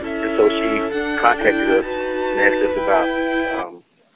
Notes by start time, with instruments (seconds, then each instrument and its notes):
0.00 cello C#4, viola E4, violin A4 E5
0.91 cello D4, viola D4, violin F#5
1.36 viola E4, violin G5
1.80 cello D#4, viola F#4, violin B4 A5
2.74 cello E4, viola E4, violin G5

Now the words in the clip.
and so she contacted us and asked us about um,